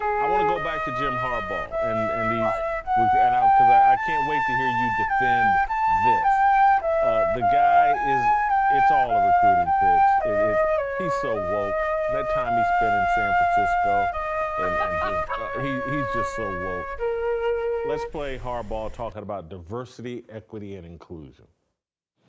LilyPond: \new Staff \with { instrumentName = "flute" } { \time 4/4 \tempo 4 = 106 gis'4 dis''2 e''4~ | e''4 fis''4 g''4 a''4~ | a''4 g''4 a''4 g''4 | e''4 f''4 gis''4 g''4 |
f''4 g''4 dis''4 cis''4 | dis''2 f''2~ | f''4 dis''2 cis''4~ | cis''2 ais'2 | }